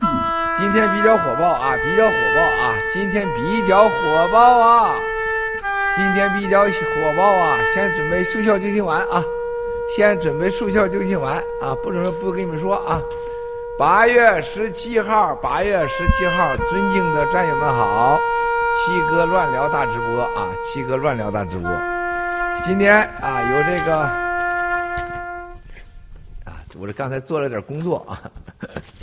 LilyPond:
\new Staff \with { instrumentName = "oboe" } { \time 4/4 \tempo 4 = 75 e'2 a'2 | ais'2 a'4 g'4 | a'2. ais'4~ | ais'1~ |
ais'2.~ ais'8. c''16~ | c''8. ais'2.~ ais'16~ | ais'2. f'4~ | f'4 g'4 f'2 | }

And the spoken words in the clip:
今天比较火爆啊，比较火爆啊，今天比较火爆啊。今天比较火爆啊！先准备速效救心丸啊！先准备速效救心丸啊！不准备不跟你们说啊！八月十七号，八月十七号，尊敬的战友们好，七哥乱聊大直播啊！七哥乱聊大直播，今天啊有这个啊，我这刚才做了点工作啊，